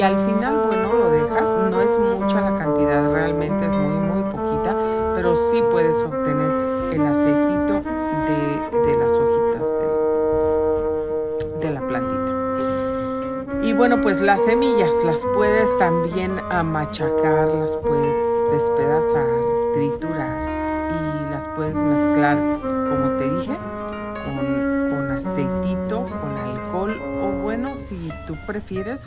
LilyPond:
\new Staff \with { instrumentName = "bassoon" } { \time 4/4 \tempo 4 = 69 g8 a8 ais8 a8 ais8 g8 d4 | g4 a4 ais4 c'4 | d'4 dis'4 ais4 dis4~ | dis4. c'2 cis'8~ |
cis'8 ais4 b4 gis4 dis8~ | dis8 ais2~ ais8 dis'4~ | dis'4 d'4 c'4 gis4 | cis'4 fis4 gis4 cis4 | }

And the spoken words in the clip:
al final, bueno, lo dejas, no es mucha la cantidad, realmente es muy, muy poquita, pero sí puedes obtener el aceitito de, de las hojitas del, de la plantita. Y bueno, pues las semillas las puedes también machacar, las puedes despedazar, triturar y las puedes mezclar, como te dije, con, con aceitito, con alcohol o bueno, si tú prefieres,